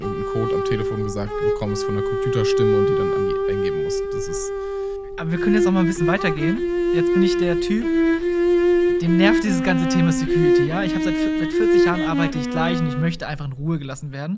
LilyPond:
\new Staff \with { instrumentName = "viola" } { \time 4/4 \tempo 4 = 146 g'2. gis'4 | g'1~ | g'1~ | g'4 f'4 e'8 f'8 g'8 e'8 |
f'2. e'4 | f'2 e'4 c'4~ | c'4 f'4 dis'2 | f'4 dis'8 cis'8 b2 | }